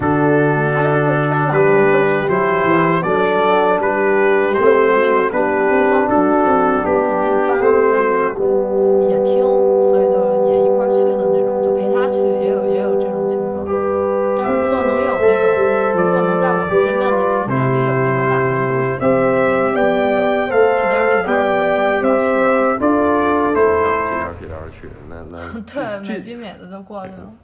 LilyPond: <<
  \new Staff \with { instrumentName = "trumpet" } { \time 4/4 \tempo 4 = 79 a'2 b'4 c''4 | d''4 b'4 c''4 b'4 | a'4 g'4 c''4 d''4~ | d''1~ |
d''2. e''4~ | e''4 d''2 c''4~ | c''4 e''4 g''4 f''4 | g''4 e''4 d''4 c''4 | }
  \new Staff \with { instrumentName = "horn" } { \time 4/4 fis'2 g'2 | a'4 g'4. fis'8 g'4 | fis'4 g'4. fis'8 g'4~ | g'1~ |
g'2 b'4 c''4~ | c''2 b'4 g'4~ | g'4 c''4 d''4 c''4 | d''4 c''4 a'2 | }
  \new Staff \with { instrumentName = "trombone" } { \time 4/4 d'2. e'4 | d'2 c'4 d'4~ | d'2 c'4 b4~ | b1~ |
b2 g'2 | a'2 g'8 f'8 e'4~ | e'4 g'2 a'4 | g'2 f'4 e'4 | }
  \new Staff \with { instrumentName = "tuba" } { \time 4/4 d2 g4 fis8 e8 | fis4 g4 a4 b8 c'8 | d'8 c'8 b4 a4 g4~ | g1~ |
g2. c'8 b8 | a8 g8 f4 g4 c4~ | c4 c'4 b4 a4 | b4 c'4 d'4 a4 | }
>>